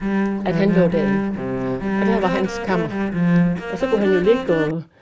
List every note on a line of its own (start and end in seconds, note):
0.00 0.45 G3
0.48 0.67 E3
0.67 0.90 F3
0.91 1.36 G3
1.36 1.80 C3
1.80 2.22 G3
2.22 2.44 C4
2.44 2.67 A#3
2.69 2.90 A3
2.90 3.12 G3
3.12 3.57 F3
3.58 3.79 A#3
3.79 4.02 C4
4.02 4.24 D4
4.24 4.47 C4
4.48 4.70 D4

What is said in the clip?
at han lå derinde. Og der var hans kammer. Og så kunne han jo ligge og,